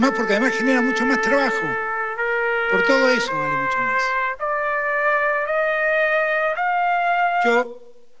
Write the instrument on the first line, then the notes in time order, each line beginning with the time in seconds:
trumpet
0.00 A4
2.17 A#4
3.27 C5
4.39 D5
5.46 D#5
6.56 F5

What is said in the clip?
más porque además genera mucho más trabajo. Por todo eso vale mucho más. Yo